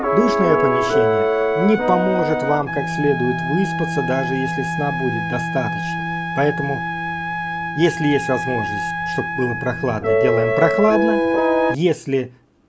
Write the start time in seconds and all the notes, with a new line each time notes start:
0.00 C#4 E4 G#4 C#5
0.43 B3
0.89 A3 C#5 F#5
1.75 B3 D#4 B4
2.61 E3 E4 G#5
10.01 A3 C#5 E5
10.88 E4 B4 G#5
11.34 D#4